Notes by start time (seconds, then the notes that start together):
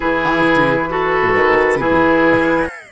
0.00 E3 E4 G#4 B4
0.89 F#4 A4
1.35 D#3
1.79 E3 E4 G#4